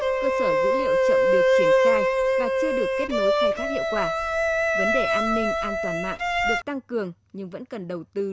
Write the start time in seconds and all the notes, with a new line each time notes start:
0.00 C5
3.10 D5
3.57 E5
6.18 F5